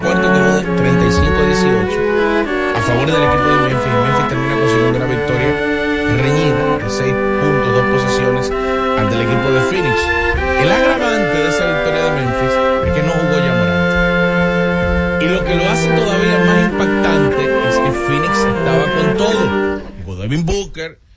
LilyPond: <<
  \new Staff \with { instrumentName = "oboe" } { \time 4/4 \tempo 4 = 97 fis'4 cis''2 b'4 | cis''4 d''4 e''4 cis''4 | fis''2. d''4~ | d''4.~ d''16 e''4 f''4 a''16~ |
a''8. g''4 f''2 e''16~ | e''8. f''2.~ f''16~ | f''4 g''4 c''4 ais'4 | c''4 d''4 c''4 ais'4 | }
  \new Staff \with { instrumentName = "horn" } { \time 4/4 cis'4 gis'4 a'4 gis'4 | fis'8 e'8 d'8 fis'8 b'4 a'4~ | a'2. g'4~ | g'2~ g'8. f'8 g'8 a'16~ |
a'16 ais'8 c''4 d''2 c''16~ | c''1~ | c''4. ais'8 a'4 g'4~ | g'8 f'4 ais'8 g'8 a'4 g'8 | }
  \new Staff \with { instrumentName = "cello" } { \time 4/4 a4 cis'4 fis'4. e'8 | d'8 cis'8 b8 d'8 b4 e'4 | d'2 c'4 b4~ | b4.~ b16 c'2 f'16~ |
f'8. g'8 e'8 a'4 g'4~ g'16~ | g'8. a'2.~ a'16~ | a'4 g'4 f'4 d'4 | c'4 ais4. a8 ais16 c'16 d'8 | }
  \new Staff \with { instrumentName = "cello" } { \time 4/4 fis4 f4 fis4 gis4 | ais4 b4 gis4 a4 | d4 d'4 d4 g4~ | g4.~ g16 c'4 gis8 e'8 f'16~ |
f'8. c'4 d'4 b4 c'16~ | c'8. f2.~ f16~ | f4 e4 f4 g4 | a4 ais8 g8 e8 fis8 g4 | }
>>